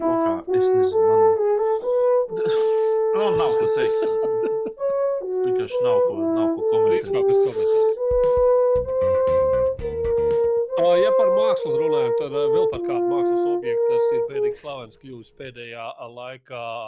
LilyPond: \new Staff \with { instrumentName = "horn" } { \time 4/4 \tempo 4 = 132 e'4 fis'4 a'4 gis'8 a'8 | b'4 a'2.~ | a'2~ a'8 cis''4 fis'8~ | fis'8 b'4 e'4 a'4 g'8~ |
g'8 a'4 b'2 c''8~ | c''4. ais'2 c''8~ | c''4. ais'4. a'4 | f'2 ais'4. gis'8 | }